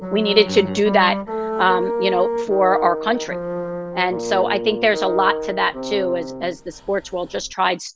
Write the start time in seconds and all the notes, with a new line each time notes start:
0.00 F#3
0.83 G3
1.25 A3
1.65 A#3
2.46 D#3
3.28 F3
4.08 A#2
4.90 D#3
5.71 C3